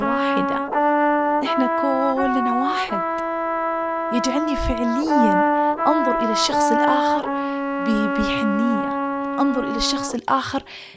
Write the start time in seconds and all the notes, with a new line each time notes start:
0.00 C#4
0.73 D4
1.45 E4
2.16 F#4
2.88 E4
5.08 D4
5.77 E4
6.50 D4
7.24 C#4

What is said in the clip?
واحدة. إحنا كلنا واحد. يجعلني فعليا أنظر إلى الشخص الآخر بحنية أنظر إلى الشخص الآخر